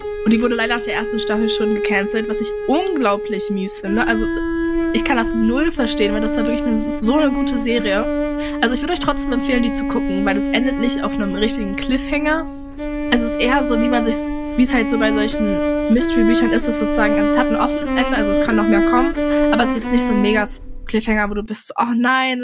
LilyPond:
\new Staff \with { instrumentName = "viola" } { \time 4/4 \tempo 4 = 94 gis'1~ | gis'2 e'2~ | e'4 d'2 cis'4 | d'2 cis'2~ |
cis'1 | d'2. cis'4 | d'4 e'4 d'2 | c'8 d'8 e'4 d'8. c'16 b4 | }